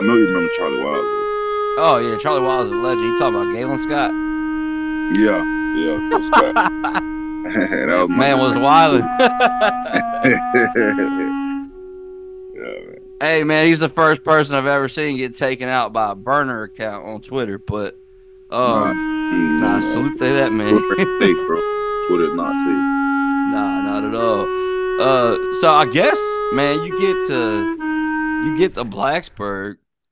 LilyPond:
\new Staff \with { instrumentName = "clarinet" } { \time 4/4 \tempo 4 = 67 ais'4 gis'4. fis'8 f'4 | dis'1~ | dis'4 cis'4 b4 ais8 b8 | cis'4 fis'2.~ |
fis'1~ | fis'4 dis'4. e'8 fis'4 | gis'4 cis'2 fis'4~ | fis'4 gis'4 fis'8 e'8 dis'4 | }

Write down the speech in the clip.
know you remember Charlie Wiles though. Oh yeah, Charlie Wiles is a legend. You talking about Galen Scott? Yeah, yeah, Coach Scott. was man was wilding. Yeah, man. Hey, man, he's the first person I've ever seen get taken out by a burner account on Twitter. But, um, nah, nah, nah salute to that man. Twitter safe, bro. Twitter not safe. Nah, not at all. Uh, so I guess, man, you get to you get to Blacksburg.